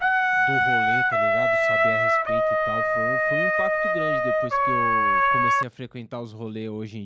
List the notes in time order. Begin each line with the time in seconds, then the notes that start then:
0.00 F#5
1.11 E5
2.25 D#5
4.50 C#5